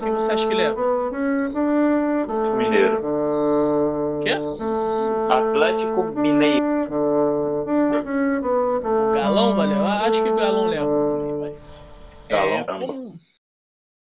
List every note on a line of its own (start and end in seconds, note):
0.00 0.74 A3
0.74 1.10 B3
1.10 1.49 C#4
1.53 2.27 D4
2.27 3.01 A3
3.01 4.55 D3
4.58 6.12 A3
6.14 6.89 D4
6.89 7.65 D3
7.65 8.03 D4
8.04 8.41 C#4
8.41 8.80 B3
8.83 9.21 A3
9.21 9.98 G3
9.99 10.74 A3
10.74 11.51 D3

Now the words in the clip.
Quem você acha que leva? Mineiro. Quê? Atlético Mineiro. O Galão valeu? Acho que o Galão leva também, vai. Galão, é, vamos...